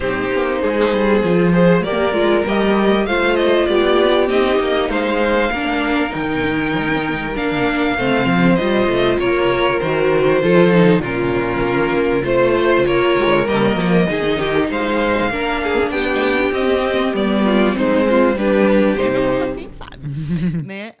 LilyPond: <<
  \new Staff \with { instrumentName = "violin" } { \time 4/4 \tempo 4 = 98 c''2. d''4 | dis''4 f''8 dis''8 d''4 dis''4 | f''2 g''2 | f''2 dis''4 cis''4 |
c''2 ais'2 | c''4 cis''4 dis''2 | f''2 g''4 dis''4 | d''4 c''4 b'4 c''4 | }
  \new Staff \with { instrumentName = "violin" } { \time 4/4 g'4 gis'4. c''8 ais'4~ | ais'4 c''4 g'2 | c''4 ais'2.~ | ais'4 c''2 ais'4~ |
ais'4 a'4 f'2 | c''4 ais'2 gis'8 g'8 | c''4 ais'8 gis'8 g'2~ | g'8 f'8 dis'8 f'8 g'2 | }
  \new Staff \with { instrumentName = "viola" } { \time 4/4 dis'2 f'8 gis'8 g'8 f'8 | g'4 f'2 dis'4~ | dis'4 d'4 dis'2 | d'4 c'4 f'2 |
fis'4 f'8 dis'8 cis'2 | f'2 ais4 dis'4~ | dis'4 d'2 c'4 | b4 c'4 d'4 dis'4 | }
  \new Staff \with { instrumentName = "cello" } { \time 4/4 c'8 ais8 gis8 g8 f4 ais8 gis8 | g4 a4 b4 c'8 ais8 | gis4 ais4 dis2 | ais4 a8 f8 g8 a8 ais4 |
dis4 f4 ais,4 ais4 | a4 ais8 gis8 g8 f8 dis4 | gis4 ais4 b4 c'4 | g4 gis4 g4 c4 | }
>>